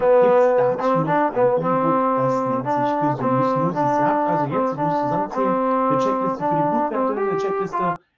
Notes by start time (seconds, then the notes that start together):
0.00 B3
0.79 C4
1.06 D4
1.34 B3
1.60 C4
2.64 D4
3.21 C4
3.73 D4
4.49 C4
4.76 D4
5.33 C4
6.38 D4
6.91 C4
7.16 G4
7.72 F4